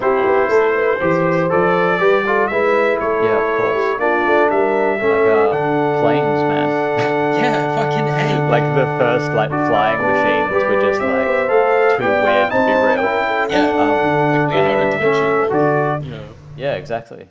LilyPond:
<<
  \new Staff \with { instrumentName = "trumpet" } { \time 4/4 \tempo 4 = 120 c''2. d''4~ | d''4 e''4 cis''2 | d''4 e''2 fis''4~ | fis''1~ |
fis''2. d''4~ | d''2 e''4 f''4 | g''4 a''4 g''4 fis''4~ | fis''4 e''2 d''4 | }
  \new Staff \with { instrumentName = "horn" } { \time 4/4 g'4 a'8 b'8 c''2 | b'8 a'8 b'4 a'4. g'8 | f'4 ais'4 a'2~ | a'1~ |
a'1 | g'8 a'8 b'4 c''2 | d''4 c''4 ais'8 a'4.~ | a'4 b'4 a'2 | }
  \new Staff \with { instrumentName = "trombone" } { \time 4/4 e'2 g'4 a'4 | g'8 f'8 e'2. | d'2 cis'4 d'4~ | d'1~ |
d'2. fis'8 e'8 | d'4 g'2 a'4 | g'8 f'8 dis'4 e'4 d'4~ | d'2 cis'4 fis'4 | }
  \new Staff \with { instrumentName = "tuba" } { \time 4/4 c'8 b8 a4 e4 f4 | g4 gis4 a2 | ais8 a8 g4 a4 d4~ | d1~ |
d2. d'8 cis'8 | b4 g4 c'8 b8 a4 | b4 c'4 cis'4 d'4 | d4 g4 a4 d4 | }
>>